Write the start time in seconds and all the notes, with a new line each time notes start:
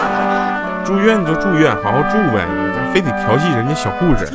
0.00 G3 B3 D4 G4
0.60 F#3 A3 D5
0.91 E4
1.22 D3 F#4
1.81 G3 B3 G4
2.40 F#3 D4 A4
2.71 C4
3.02 G3 B3 G4
3.63 G#3 B4 E5
3.96 D5
4.10 E5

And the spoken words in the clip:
住院就住院，好好住呗，家非得调戏人家小护士，